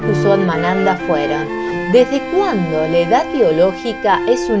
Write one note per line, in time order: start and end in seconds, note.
0.00 0.48 D3
0.00 0.51 A3
0.00 0.48 F4
0.00 0.48 D5
0.51 0.98 D4
0.51 0.97 A4
0.51 0.98 F5
0.97 1.20 C4
0.97 1.46 E4
0.97 4.57 C5
0.97 1.46 G5
1.20 1.44 A#3
1.44 1.68 A3
1.44 1.93 F4
1.44 1.96 A5
1.71 1.95 F3
1.93 4.08 C4
1.93 4.09 E4
1.93 4.11 G5
4.08 4.56 F4
4.08 4.57 F4
4.08 4.59 A5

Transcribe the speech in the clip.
que usó Admananda fueron ¿Desde cuándo la edad biológica es un